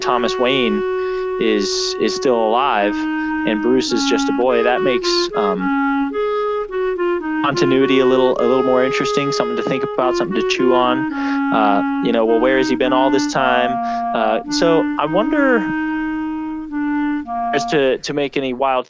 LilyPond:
\new Staff \with { instrumentName = "clarinet" } { \time 4/4 \tempo 4 = 108 fis'1~ | fis'4 dis'2 cis'4 | gis'8 fis'8 f'8 gis'8 cis'4 gis'4 | fis'8 f'8 dis'8 f'8 fis'4 gis'4~ |
gis'2 f'8 fis'8 f'8 dis'8 | cis'2 dis'4 d'4 | ais2 d'4 dis'4~ | dis'2 d'4 ais4 | }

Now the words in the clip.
Thomas Wayne is is still alive and Bruce is just a boy that makes um, continuity a little a little more interesting something to think about something to chew on. Uh, you know well where has he been all this time? Uh, so I wonder as to to make any wild